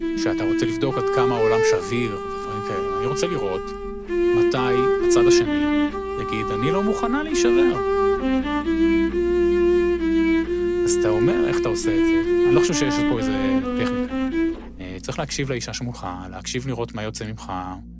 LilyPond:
\new Staff \with { instrumentName = "viola" } { \time 4/4 \tempo 4 = 132 e'2 g'4 a'4 | g'1~ | g'4 f'4 g'4 f'4 | d'4 g'2. |
f'4 g'4 c'8 d'8 e'4 | f'2 e'4 f'4~ | f'2 e'4 f'4 | d'4 c'4 b4 c'8 e'8 | }